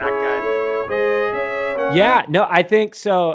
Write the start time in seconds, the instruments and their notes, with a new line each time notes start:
0.00 tuba C#4, trombone E4, horn G#4, trumpet C#5
0.41 tuba A3, horn C#5
0.88 tuba G#3, trombone G#4, horn C5, trumpet D#5
1.32 tuba C#4, horn C#5, trumpet E5
1.75 tuba A#3, trombone C#4, trumpet F#5
1.98 tuba C4, trombone D#4, horn D#5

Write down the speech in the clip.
not get? Yeah, no, I think so.